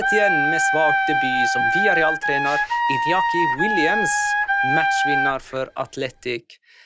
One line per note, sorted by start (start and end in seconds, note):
0.00 2.21 G5
2.21 2.65 G#5
2.69 3.57 A#5
3.57 4.47 G#5
4.47 5.36 G5